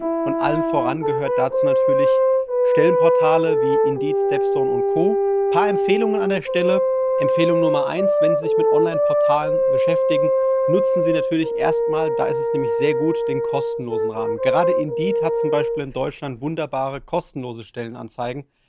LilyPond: \new Staff \with { instrumentName = "horn" } { \time 4/4 \tempo 4 = 121 e'2 a'8 b'8 c''4~ | c''4 b'2 a'4 | g'1~ | g'4 c''2. |
d''4 a'4 d''4 c''4~ | c''2. ais'4~ | ais'1 | a'8 ais'8 c''4 ais'2 | }